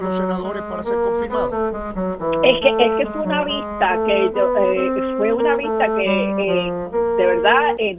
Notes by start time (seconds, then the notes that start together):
0.00 F#3
0.43 G#3
0.84 A#3
1.29 B3
1.50 A3
1.72 G#3
1.94 F#3
2.19 E3
2.60 A3
3.02 G#3
3.24 F#3
3.46 G#3
3.88 A3
4.33 B3
4.74 C4
5.37 A#3
5.62 A3
6.04 G3
6.46 F3
6.91 A#3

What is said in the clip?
los senadores para ser confirmada? Es que, es que fue una vista que yo, eh, fue una vista que de verdad en